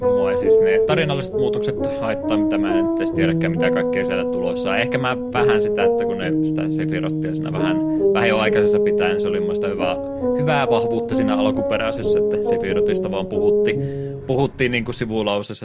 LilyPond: \new Staff \with { instrumentName = "tuba" } { \time 4/4 \tempo 4 = 135 b4 a4 fis4 gis4 | cis'4 dis'4 e'4 e4 | b1 | gis4 ais4 dis2~ |
dis4 dis'4 g4 gis4~ | gis2 cis'4 b4 | ais4 c'4 cis'4 gis4 | ais8 gis8 fis4 gis4 cis4 | }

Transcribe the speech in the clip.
mua siis ne tarinalliset muutokset haittaa, mitä mä en nyt edes tiedäkään, mitä kaikkea sieltä tulossa. Ehkä mä vähän sitä, että kun ne sitä Sefirottia siinä vähän, vähän jo aikaisessa pitää, niin se oli muista hyvää, hyvää vahvuutta siinä alkuperäisessä, että Sefirotista vaan puhutti, puhuttiin niin kuin sivulausessa,